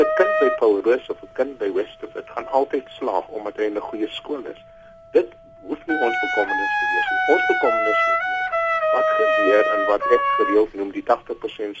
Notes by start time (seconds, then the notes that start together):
0.00 D#5
0.59 E5
5.88 F#5
6.47 G#5
7.06 F#5
7.64 E5
8.20 F#5
8.51 E5
8.80 D#5
10.00 C#5